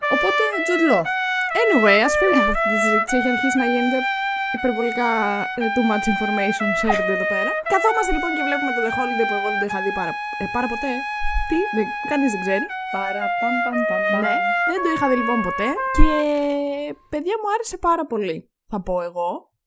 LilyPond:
\new Staff \with { instrumentName = "trumpet" } { \time 4/4 \tempo 4 = 118 d''4 e''4 fis''4 e''4 | d''4 e''4 fis''4 g''4~ | g''4 fis''2 g''4~ | g''4 e''8 dis''4. e''8 fis''8~ |
fis''4. g''4. gis''4~ | gis''1~ | gis''4 fis''4 f''4 dis''4 | f''4 cis''2 c''4 | }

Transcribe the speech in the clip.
Οπότε Jude Law. Anyway, ας φύγουμε από αυτή τη συζήτηση. Έχει αρχίσει να γίνεται υπερβολικά ε, too much information shared εδώ πέρα. Καθόμαστε λοιπόν και βλέπουμε το The Holiday που εγώ δεν το είχα δει πάρα, ε, πάρα ποτέ. Τι, δεν, κανείς δεν ξέρει. Παρα παμ παμ παμ παμ. Ναι, δεν το είχα δει λοιπόν ποτέ και παιδιά μου άρεσε πάρα πολύ, θα πω εγώ.